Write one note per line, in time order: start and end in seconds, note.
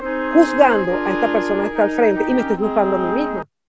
0.00 0.86 C4
0.00 0.87 D#4
0.00 2.14 G#4
0.00 0.86 C5
0.86 1.72 D4
0.86 1.72 F4
0.86 2.58 A#4
1.72 2.36 D#4
1.72 2.58 D#4
2.14 2.57 G4
2.36 2.54 C#4
2.54 3.39 C4
2.54 3.42 G#4
2.60 3.42 G#3
2.60 3.42 D#4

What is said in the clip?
juzgando a esta persona que está al frente y me estoy juzgando a mí misma.